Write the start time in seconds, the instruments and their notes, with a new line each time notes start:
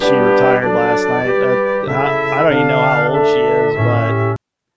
0.00 tuba G3, trombone B3, horn D4, trumpet G4
0.61 tuba F#3, trombone D4, horn A4, trumpet D5
1.23 tuba G3, trombone G4, horn B4
1.86 tuba C#3, trombone E4, horn A4, trumpet E5
2.49 tuba D3, trombone D4, trumpet F5
3.13 tuba A3, trumpet E5
3.77 tuba A2, trombone C#4
4.06 horn G4